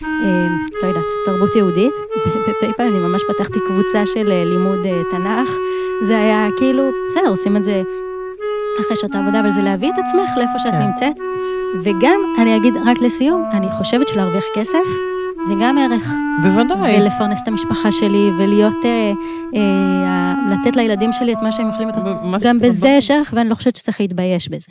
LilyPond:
\new Staff \with { instrumentName = "clarinet" } { \time 4/4 \tempo 4 = 86 dis'4 gis'2 a'4 | gis'4 fis'4 gis'4 fis'4~ | fis'1 | gis'4 cis'4 b2 |
fis'4 e'2 a4 | a'4 fis'4 e'4 d'4 | b4 e'2. | cis'2 b8 a4. | }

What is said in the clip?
אמ, לא יודעת, תרבות יהודית. בפייפל אני ממש פתחתי קבוצה של אה, לימוד אה, תנ"ך. זה היה כאילו, בסדר, עושים את זה אחרי שעות העבודה, אבל זה להביא את עצמך לאיפה שאת כן. נמצאת. וגם, אני אגיד רק לסיום, אני חושבת שלהרוויח כסף, זה גם ערך. בוודאי. ולפרנס את המשפחה שלי, ולהיות, אה, אה, לתת לילדים שלי את מה שהם יכולים לקבל. גם בזה יש ערך, ואני לא חושבת שצריך להתבייש בזה.